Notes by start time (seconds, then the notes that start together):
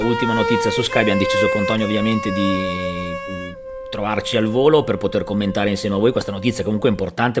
0.00 A#4
0.89 C5
1.78 C#5
3.54 C5